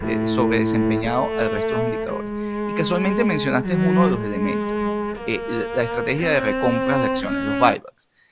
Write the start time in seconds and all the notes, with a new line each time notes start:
0.01 A2
1.03 A3
2.08 G#3
3.63 F#3
4.13 G#3
5.15 A#3
6.20 C4
7.23 C#4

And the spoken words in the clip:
sobre desempeñado al resto de los indicadores? Y casualmente mencionaste uno de los elementos, la estrategia de recompras de acciones, los buybacks.